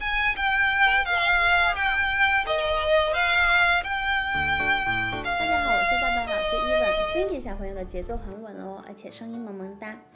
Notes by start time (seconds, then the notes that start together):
0.00 G#5
0.36 G5
1.05 F5
1.75 G5
2.46 D#5
3.13 F5
3.83 G5
5.24 F5
6.27 D#5